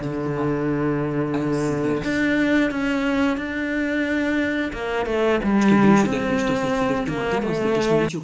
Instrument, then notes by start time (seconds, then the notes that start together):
cello
0.00 D3
2.03 D4
2.71 C#4
3.37 D4
4.73 A#3
5.06 A3
5.43 G3
6.06 C4
7.08 A#3
7.42 A3